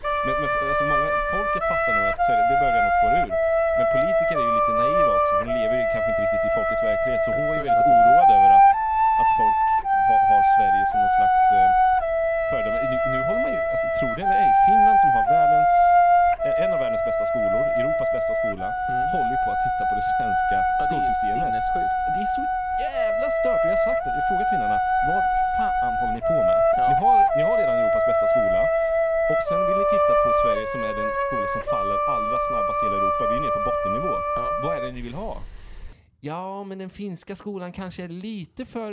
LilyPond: \new Staff \with { instrumentName = "flute" } { \time 4/4 \tempo 4 = 55 d''4. e''8 f''4 e''4 | d''4 e''2 f''8 g''8 | a''4 g''4 fis''4 e''4~ | e''4 g''4 f''4 e''4~ |
e''4 fis''2.~ | fis''4 e''4 fis''2 | e''8 fis''16 g''16 e''2 d''4 | cis''4 d''2. | }